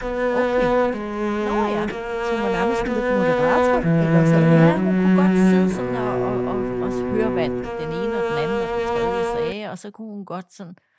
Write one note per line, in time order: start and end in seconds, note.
0.01 0.93 B3
0.93 1.88 G#3
1.90 2.86 A#3
2.86 3.81 B3
3.83 4.74 E3
4.74 5.70 F#3
5.73 7.63 B2
7.63 9.52 A#3